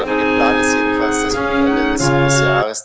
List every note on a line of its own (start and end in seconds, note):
0.00 1.30 C4
0.00 1.35 D#4
0.00 1.99 G#4
0.06 1.00 G#5
1.00 1.32 F#5
1.32 2.00 C#4
1.32 1.67 C#4
1.32 1.65 F5
1.65 1.98 D#4
1.65 1.98 F#5
1.98 2.63 C#3
1.98 2.30 F4
1.98 2.63 C#5
1.98 2.63 F5
2.32 2.63 F#4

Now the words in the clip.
Aber geplant ist jedenfalls, dass wir gegen Ende des, des Jahres